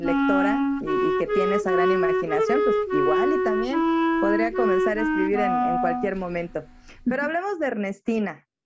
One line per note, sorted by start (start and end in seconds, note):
0.00 0.82 C#4
0.83 1.24 F#4
1.25 1.63 G#4
1.63 2.24 F#4
2.27 2.37 G#4
2.37 2.46 A4
2.46 2.86 G#4
2.86 3.68 F#4
3.69 4.50 E4
4.50 4.91 F#4
4.93 5.31 D#4
5.31 6.12 B3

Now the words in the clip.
lectora y, y que tiene esa gran imaginación, pues igual y también podría comenzar a escribir en, en cualquier momento. Pero hablemos de Ernestina,